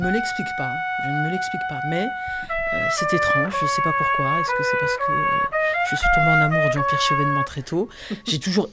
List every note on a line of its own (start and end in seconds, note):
0.00 2.48 F#5
2.48 2.97 E5
2.97 3.47 D5
3.52 4.48 C#5
4.48 4.98 B4
4.98 5.48 C#5
5.52 5.73 D#5
5.73 5.86 F5
5.86 5.99 F#5
6.02 6.50 F5
6.50 6.75 D#5
6.76 7.51 C#5